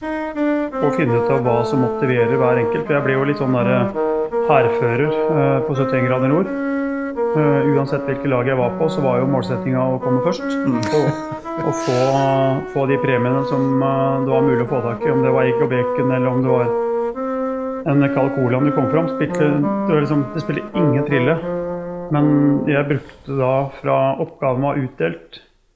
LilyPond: \new Staff \with { instrumentName = "bassoon" } { \time 4/4 \tempo 4 = 84 dis'8 d'8 c'8 ais8 a4 ais4 | gis4 g8 dis8 ais4 dis4 | c'4 cis'4 ais4 cis4 | fis2 b8 cis'8 dis'4 |
e'4 fis'4 b2 | ais8 gis8 ais4 b4 ais4 | c'4 cis'4 c'4 f8 g8 | gis4 d8 e8 f4 c4 | }